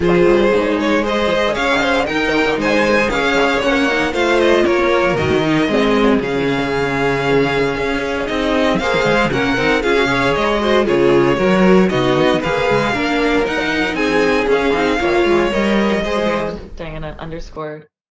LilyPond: <<
  \new Staff \with { instrumentName = "violin" } { \time 4/4 \tempo 4 = 116 c''4. cis''8 dis''4 f''4 | g''4 gis''4 f''4 fis''4 | f''8 dis''8 cis''4 dis''2 | f''1 |
dis''4 f''4 fis''4 f''4 | dis''4 cis''2 dis''4 | f''2 fis''4 gis''4 | f''2 dis''2 | }
  \new Staff \with { instrumentName = "violin" } { \time 4/4 gis'2 c''4 cis''8 c''8 | ais'4 c''4 cis''2 | c''4 ais'2 gis'4~ | gis'1~ |
gis'4 c''4 ais'4 gis'8 cis''8~ | cis''8 c''8 gis'4 ais'4 fis'4 | b'4 ais'2 gis'4~ | gis'4 cis''2 c''4 | }
  \new Staff \with { instrumentName = "viola" } { \time 4/4 f'4 dis'4 gis'2 | dis'4.~ dis'16 gis'4~ gis'16 cis'8 dis'8 | f'2 fis'8 dis'8 c'4 | cis'1 |
dis'4 gis'4 cis'8 dis'8 f'16 fis'16 gis'8~ | gis'8 fis'8 f'4 fis'4 dis'4 | gis'4 d'4 dis'2 | cis'8 dis'8 f'4 ais'4 gis'4 | }
  \new Staff \with { instrumentName = "cello" } { \time 4/4 f8 g8 gis2 cis'4 | dis'4 gis4 cis'4 ais4 | a4 ais4 dis4 gis4 | cis2. cis'4 |
c'4 ais8 gis8 ais8 c'8 cis'4 | gis4 cis4 fis4 b4 | ais8 gis8 ais4 dis'4 c'4 | cis'8 c'8 ais8 gis8 g4 gis4 | }
>>